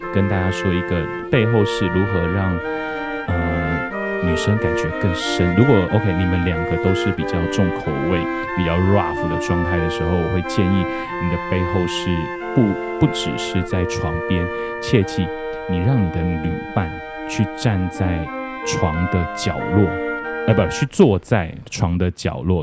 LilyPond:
<<
  \new Staff \with { instrumentName = "trumpet" } { \time 4/4 \tempo 4 = 92 c''2 d''2 | g''4 f''4 dis''4 d''8 dis''8 | f''4 g''4 f''4 g''4~ | g''4 a''2 g''4~ |
g''4 a''2 f''4~ | f''4 d''2 g''4~ | g''1~ | g''4 f''2 g''4 | }
  \new Staff \with { instrumentName = "trumpet" } { \time 4/4 a'2 ais'2~ | ais'4 a'4 ais'2~ | ais'2~ ais'8 gis'8 g'4 | c''2 d''2 |
c''1~ | c''4 ais'2.~ | ais'1 | c''2 ais'2 | }
  \new Staff \with { instrumentName = "viola" } { \time 4/4 f'1 | dis'8 d'8 c'4 g'4 f'8 dis'8 | f'8 d'8 dis'4 f'4 d'4 | e'4 f'2. |
e'4 f'2.~ | f'2. dis'4~ | dis'1~ | dis'2 d'4 ais4 | }
  \new Staff \with { instrumentName = "bassoon" } { \time 4/4 f2 ais4 ais,4 | dis4 f4 g8 a8 ais8 c'8 | d'8 ais8 dis'4 ais4 b4 | c'4 f'8 e'8 d'8 c'8 ais4 |
c'4 f2 a4~ | a4 ais2 dis4~ | dis2 dis'4. d'8 | c'8 ais8 gis4 ais4 dis4 | }
>>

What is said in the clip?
跟大家说一个背后是如何让呃女生感觉更深。如果 OK，你们两个都是比较重口味、比较 rough 的状态的时候，我会建议 你的背后是不不只是在床边，切记你让你的女伴去站在床的角落，哎，不，去坐在床的角落。